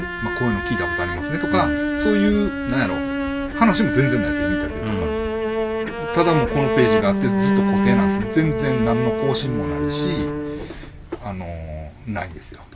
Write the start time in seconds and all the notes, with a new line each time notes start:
0.00 F4
1.18 D4
2.32 C#4
3.51 D4
4.69 A3
5.89 A#3
6.48 A3
7.03 G3
8.22 A3
9.41 D3